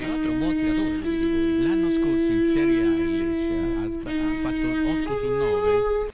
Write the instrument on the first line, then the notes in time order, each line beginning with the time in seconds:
viola
0.00 D#4
1.04 E4
4.06 D#4
5.06 G#4